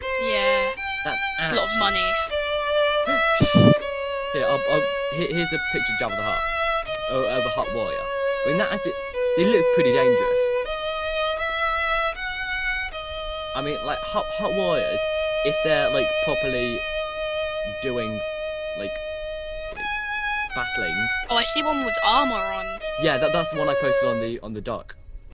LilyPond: \new Staff \with { instrumentName = "violin" } { \time 4/4 \tempo 4 = 79 c''4 g''4 e''4 d''4 | e''8 d''8 cis''2 fis''4 | e''4 dis''4 cis''2 | b'2 dis''4 e''4 |
fis''4 dis''2.~ | dis''1~ | dis''2 gis''4 fis''4 | e''2 dis''4 cis''4 | }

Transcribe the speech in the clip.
Yeah, That's it's a lot of money. Here, I'll, I'll, here, here's a picture of Jabba the Hutt, oh, of a Hutt Warrior. I mean, that actually, they look pretty dangerous. I mean, like Hutt, Hutt Warriors, if they're like properly doing, like, like battling. Oh, I see one with armor on. Yeah, that, that's the one I posted on the on the doc.